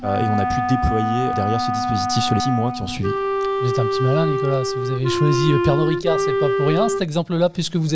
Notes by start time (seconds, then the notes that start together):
0.00 B3
3.01 G4
5.01 F4
6.02 G4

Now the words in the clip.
Euh, et on a pu déployer derrière ce dispositif sur les six mois qui ont suivi. Vous êtes un petit malin, Nicolas. Si vous avez choisi euh, Pernod Ricard, c'est pas pour rien cet exemple-là, puisque vous